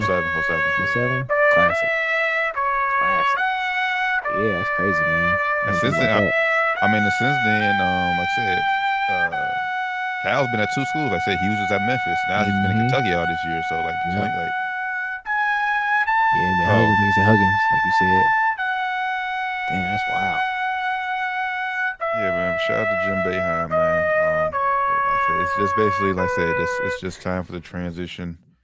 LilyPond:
\new Staff \with { instrumentName = "trumpet" } { \time 4/4 \tempo 4 = 71 cis''4. d''8 e''4 cis''4 | fis''4 d''2 e''4 | fis''4 g''2 fis''4~ | fis''1~ |
fis''2 gis''4 a''4~ | a''2 fis''2~ | fis''2 e''2 | dis''4 cis''2 b'4 | }